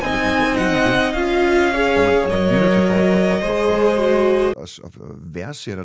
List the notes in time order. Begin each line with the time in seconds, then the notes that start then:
0.00 C4 D#4 D#5 G#5
0.56 F#5
1.12 C#4 F4 F5
1.73 G#4 C#5
2.29 F#3 A#4 D#5
3.40 G#3 G#4 C5
3.97 F#4